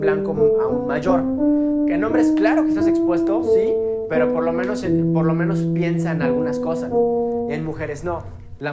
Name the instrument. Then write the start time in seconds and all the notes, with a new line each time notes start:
tuba
0.00 G3
0.36 A3
0.68 B3
1.06 C4
1.37 D4
2.09 D#4
2.78 E4
3.43 A3
4.13 B3
4.84 E3
6.20 B3
6.90 A#3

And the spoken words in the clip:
blanco aún mayor. En hombres, claro que estás expuesto, sí, pero por lo menos, eh, por lo menos piensa en algunas cosas. Y en mujeres no. La